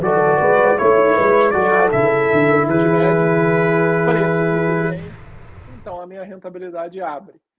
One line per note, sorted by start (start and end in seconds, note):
0.00 0.38 F#3
0.00 0.77 F#4
0.00 0.40 A4
0.00 0.78 D5
0.40 0.78 G#3
0.40 0.77 B4
0.77 1.18 A3
0.77 1.53 E4
0.77 1.14 C#5
0.77 1.50 C#5
1.14 1.54 G#3
1.14 1.52 B4
1.50 1.92 F#3
1.50 1.91 F#4
1.50 2.67 A4
1.50 1.88 D5
1.91 2.30 C#3
1.91 4.96 E4
1.91 2.67 E5
2.32 2.66 D3
2.66 4.94 E3
2.66 4.96 G#4
2.66 4.97 B4